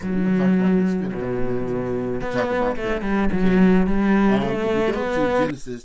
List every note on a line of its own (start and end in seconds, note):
0.02 1.12 F#3
1.13 2.21 B2
2.21 2.76 B3
2.76 3.01 A3
3.01 3.29 G3
3.32 3.86 F#3
3.86 4.41 G3
4.41 4.94 A3
4.94 5.49 B3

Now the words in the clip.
So we're going to talk about that. Spend a couple of minutes Yes. and talk about that. Okay. Um, if you go to Genesis